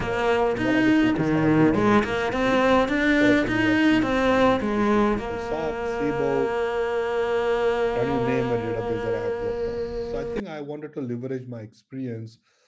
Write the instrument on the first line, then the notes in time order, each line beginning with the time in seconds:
cello
0.00 A#3
0.57 D#4
1.18 D#3
1.74 G#3
2.03 A#3
2.32 C4
2.88 D4
3.47 D#4
4.02 C4
4.60 G#3
5.18 A#3